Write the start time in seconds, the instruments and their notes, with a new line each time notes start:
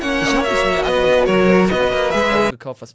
0.00 cello A#3, viola C#4, violin C#5 F#5
0.43 viola F#4, violin E5
0.82 cello B3, violin B4 D#5
1.25 cello F#3, violin A#4 C#5
1.68 cello B3, violin B4 D#5
1.92 cello A#3
2.10 cello G#3, viola G#4, violin E5